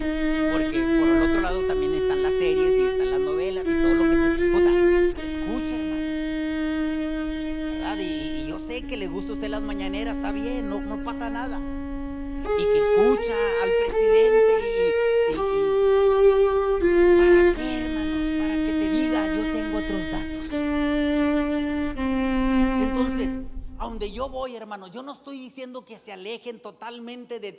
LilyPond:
\new Staff \with { instrumentName = "viola" } { \time 4/4 \tempo 4 = 82 dis'4 e'4 fis'2~ | fis'4 e'4 f'4 dis'4~ | dis'1 | cis'1~ |
cis'4 gis'4 ais'4 a'4 | ais'4 g'2 f'4 | dis'1 | d'2 c'2 | }